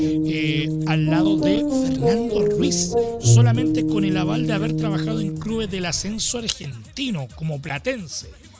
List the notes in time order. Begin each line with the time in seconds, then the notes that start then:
0.00 D#3
1.07 D#4
1.40 D4
1.69 C4
2.01 A#3
2.29 G#3
2.59 F3
2.91 A#3
3.24 A#2
3.53 D#3